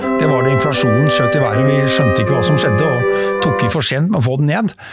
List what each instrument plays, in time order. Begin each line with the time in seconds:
0.00 tuba C4, trombone C4, horn G4, trumpet E5
0.72 tuba B3, trombone G4, trumpet D5, horn D5
1.49 tuba C4, horn C5, trumpet D#5
2.24 tuba F3, trombone G#4, trumpet D5
2.97 tuba G3, trombone G4, horn B4
3.38 trombone F4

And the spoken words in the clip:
Det var det inflasjonen skjøt i været, og vi skjønte ikke hva som skjedde og tok i for sent med å få den ned.